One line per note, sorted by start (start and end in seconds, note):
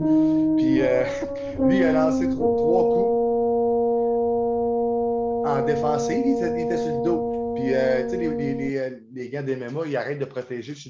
0.00 0.76 D#4
0.76 1.55 C#4
1.58 2.37 C4
2.39 8.70 A#3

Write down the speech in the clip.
Puis lui, il a lancé tro- trois coups en défensive, il était, sur le dos. Puis, euh, tu sais, les, les, les, les gars d'MMA, ils arrêtent de protéger sur